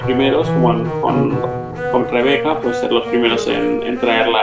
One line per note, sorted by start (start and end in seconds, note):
0.01 0.43 B2
0.43 0.86 E3
0.86 1.08 D#3
1.11 1.31 C#3
1.31 1.75 B2
1.75 2.19 B3
2.19 2.62 A#3
2.64 3.03 B3
3.03 3.25 A#3
3.27 3.49 G#3
3.53 3.95 A#3
3.95 4.36 C4